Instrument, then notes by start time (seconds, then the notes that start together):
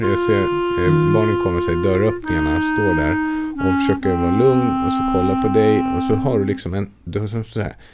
clarinet
0.00 F4
2.22 D#4
3.54 C#4
3.99 C4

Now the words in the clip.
Jag ser eh, Mm. barnen kommer i dörröppningarna. Står där. Och försöker vara lugn. Och så kolla på dig. Och så har du liksom en, du har som så här